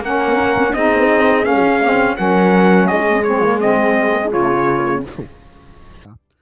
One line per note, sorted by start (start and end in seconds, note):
0.00 0.71 A#3
0.00 0.74 C#4
0.00 0.74 A#4
0.00 0.73 F#5
0.73 1.45 C4
0.73 1.43 D#4
0.73 2.17 G#4
0.73 1.44 D#5
1.43 1.79 C#4
1.43 2.16 C#4
1.43 2.16 F5
1.83 2.15 C4
2.15 2.90 F#3
2.15 3.22 C#4
2.15 2.88 A#4
2.15 2.87 F#5
2.87 4.34 G#3
2.87 5.03 G#4
2.87 3.22 D#5
3.23 3.42 C4
3.23 3.58 C#5
3.42 3.59 A#3
3.59 4.28 C4
3.59 4.31 D#5
4.28 5.05 C#3
4.28 4.99 F4
4.28 5.03 C#5